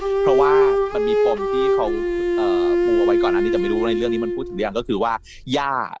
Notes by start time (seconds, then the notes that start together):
0.00 G4
0.89 G#4
1.37 G4
1.84 F4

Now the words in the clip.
เพราะว่ามันมีปมที่เขาเอ่อปูเอาไว้ก่อนอันนี้แต่ไม่รู้ในเรื่องนี้มันพูดถึงหรืองก็คือว่าย่า